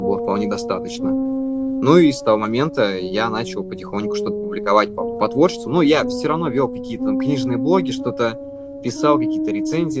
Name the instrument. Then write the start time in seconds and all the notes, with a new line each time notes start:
tuba
0.00 A#3
0.99 C4
1.99 C#4
2.99 F#3
3.97 G#3
4.97 A#3
6.00 B3
6.99 C4
7.96 C#4
8.95 D#4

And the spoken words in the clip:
было вполне достаточно. Ну и с того момента я начал потихоньку что-то публиковать по, по творчеству. Но я все равно вел какие-то там книжные блоги, что-то писал, какие-то рецензии